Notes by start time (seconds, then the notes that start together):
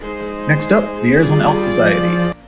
0.00 G#3 D#4 G#4 C5
1.17 G3 F4 D5
1.75 F3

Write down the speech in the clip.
Next up, the Arizona Elk Society.